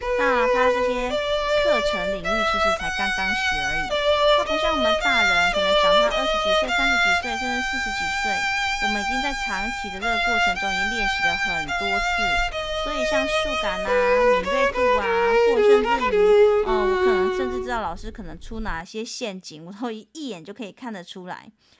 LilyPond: \new Staff \with { instrumentName = "violin" } { \time 4/4 \tempo 4 = 108 b'2 d''2 | e''4 fis''2 d''4 | dis''4 f''4 d''4 dis''4 | f''4 g''2.~ |
g''2 f''4 g''4~ | g''4 f''4. dis''4.~ | dis''4 b'4 cis''8 b'8 ais'4 | gis'8 ais'16 b'16 gis'4 fis'2 | }